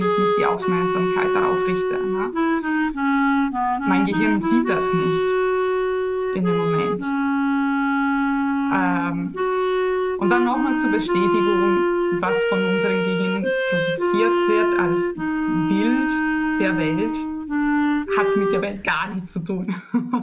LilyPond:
\new Staff \with { instrumentName = "clarinet" } { \time 4/4 \tempo 4 = 103 gis'4 fis'2. | e'8 dis'8 cis'4 b8 cis'8 dis'8 e'8 | fis'2. gis'4 | cis'1 |
fis'4. f'8 dis'4 f'4~ | f'4 ais'2 c''4 | f'2 dis'2~ | dis'2 d'4 g'4 | }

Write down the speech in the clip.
ich nicht die Aufmerksamkeit darauf richte. Ne? Mein Gehirn sieht das nicht in dem Moment. Ähm, und dann nochmal zur Bestätigung, was von unserem Gehirn produziert wird als Bild der Welt, hat mit der Welt gar nichts zu tun.